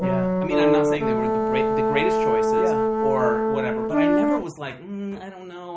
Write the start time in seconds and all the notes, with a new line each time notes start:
0.00 F#3
0.47 D3
0.99 A3
3.90 D4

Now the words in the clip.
yeah, I mean, I'm not saying they were the bra- the greatest choices Yeah. or whatever, but I never was like, mm, I don't know.